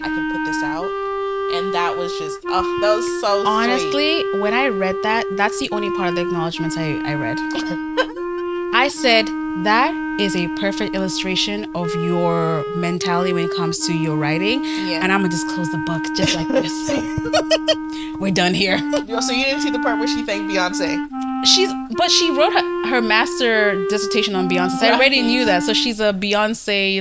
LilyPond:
\new Staff \with { instrumentName = "clarinet" } { \time 4/4 \tempo 4 = 74 dis'4 g'2 f'4 | g'2. f'4 | dis'2 f'4 dis'4~ | dis'2~ dis'8 gis'4. |
g'4 dis'2.~ | dis'2. d'8 c'8 | d'4 dis'8 d'8 c'4 f'4~ | f'4 g'4 c'4 d'4 | }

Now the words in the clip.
I can put this out. And that was just, oh, that was so sweet. Honestly, when I read that, that's the only part of the acknowledgments I, I read. I said, that is a perfect illustration of your mentality when it comes to your writing. Yeah. And I'm going to just close the book just like this. We're done here. So you didn't see the part where she thanked Beyonce. She's, but she wrote her, her master dissertation on Beyonce. So I already knew that. So she's a Beyonce